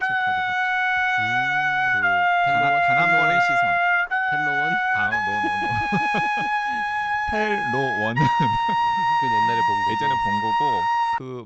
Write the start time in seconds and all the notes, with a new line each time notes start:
0.00 F#5
2.02 F5
4.10 F#5
5.10 G#5
8.15 A#5